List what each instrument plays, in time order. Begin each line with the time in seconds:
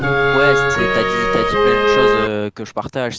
0.00 tuba C#3, viola G#4, oboe C#5 F5
0.75 tuba F#3, viola A#4, oboe D#5
1.50 tuba G#3, viola G#4, oboe C5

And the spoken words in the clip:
Ouais, t'as dit, t'as dit plein de choses que je partage.